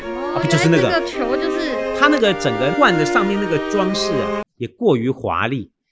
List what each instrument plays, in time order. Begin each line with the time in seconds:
0.00 cello A#3, viola F4, violin A#4 C#5
1.11 cello C4, viola D#4, violin G4 D#5
1.66 viola G#4, violin C5
2.22 cello D4, viola G4, violin A#4 F5
2.79 viola F4
3.33 cello D#4, viola G4, violin D#5
3.90 cello G#3, violin C5